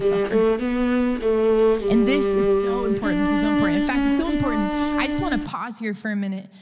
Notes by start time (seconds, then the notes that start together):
0.00 G3
0.30 A3
0.59 B3
1.21 A3
1.80 G3
3.03 D4
3.91 C#4
4.26 D4